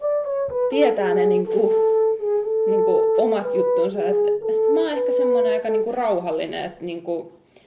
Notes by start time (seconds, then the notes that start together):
0.00 D5
0.25 C#5
0.50 B4
0.71 A4
0.95 G#4
1.45 A4
2.19 G#4
2.42 A4
3.41 B4
3.91 G#4
4.41 A4
4.92 B4
5.64 A4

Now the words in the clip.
tietää ne niinku, niinku omat juttunsa. Et mä oon ehkä semmoinen aika niinku rauhallinen, että niinku,